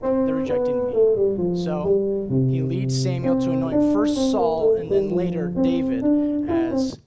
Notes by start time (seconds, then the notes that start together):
0.02 C4
0.48 B3
0.93 A3
1.16 G3
1.37 F3
1.83 G3
2.29 C3
3.23 C4
3.71 D4
4.15 C4
4.37 A#3
4.59 A3
4.89 G3
5.10 F3
5.55 C4
6.01 D4
6.48 E4
6.70 C4